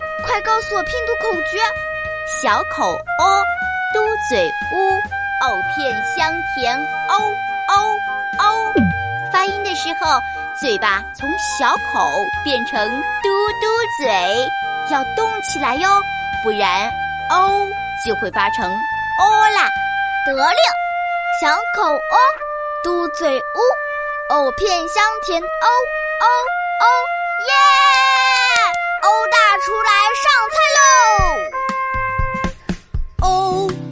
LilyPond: \new Staff \with { instrumentName = "trumpet" } { \time 4/4 \tempo 4 = 59 dis''2. f''8 fis''8 | gis''4 g''2.~ | g''2. gis''4~ | gis''4 ais''4 g''2~ |
g''2 a''4 g''4 | f''4. dis''8 d''2~ | d''4 dis''4 f''4 g''4 | f''8 dis''8 cis''4 dis''4 c''4 | }